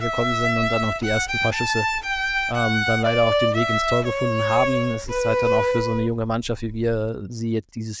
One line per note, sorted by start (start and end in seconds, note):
0.00 1.01 E5
1.02 1.28 F#5
1.28 1.51 G5
1.51 2.02 A5
2.02 2.53 G5
2.54 3.04 F#5
3.04 3.54 D5
3.54 4.04 E5
4.04 5.05 C#5
5.08 6.09 B4